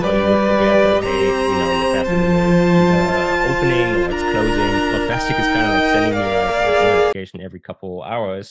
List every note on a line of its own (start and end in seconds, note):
0.00 1.03 G3
0.00 2.06 G4
0.00 1.02 B4
0.00 1.01 D5
1.01 2.07 C4
1.01 4.09 C5
1.01 2.03 A#5
2.04 3.08 F3
2.04 5.09 F4
2.04 4.08 A5
3.08 4.09 F4
4.09 5.10 D4
4.09 5.62 A#4
4.09 5.10 A#5
5.09 5.60 D#4
5.09 6.11 D#4
5.09 6.11 G5
5.62 6.63 A#4
5.62 6.13 D#5
6.11 7.13 A#3
6.11 7.13 D5
6.11 7.13 F5
6.63 7.13 G#4